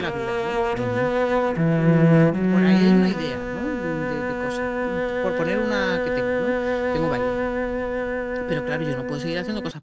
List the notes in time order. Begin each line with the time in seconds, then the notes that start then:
0.00 A#3
0.77 B3
1.56 E3
2.33 F#3
3.12 B3